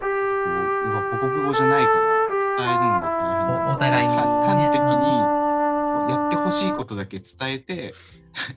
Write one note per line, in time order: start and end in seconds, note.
0.01 1.52 G4
1.52 2.28 A4
2.29 2.65 G4
2.65 3.02 F4
3.02 3.77 E4
3.77 6.81 D4